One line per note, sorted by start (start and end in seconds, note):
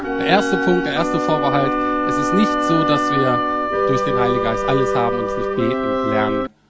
0.00 0.92 A#3
0.00 0.92 C#4
0.00 3.70 F#4
0.00 0.95 F#5
0.92 3.69 B3
0.92 3.69 D4
0.92 5.57 D5
3.69 5.56 G3
3.69 6.46 G4
3.69 5.54 B4
5.54 6.47 C4
5.54 6.47 C5
5.54 6.47 E5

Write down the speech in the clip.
der erste Punkt, der erste Vorbehalt. Es ist nicht so, dass wir durch den Heiligen Geist alles haben und es nicht beten, lernen